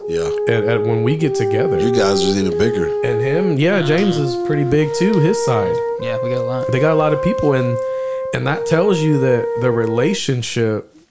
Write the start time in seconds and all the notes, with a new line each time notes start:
0.00 G#4
1.18 G4
2.36 G#4
3.60 F4
4.79 A#4
5.98 C5
8.41 A#4